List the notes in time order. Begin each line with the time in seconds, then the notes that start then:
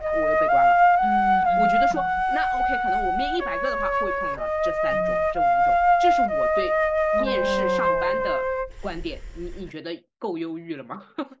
0.00 D#5
0.48 F5
0.96 F#5
1.44 F5
1.94 F#5
3.39 C#5
4.36 D#5
5.34 F5
6.28 D#5
7.24 C5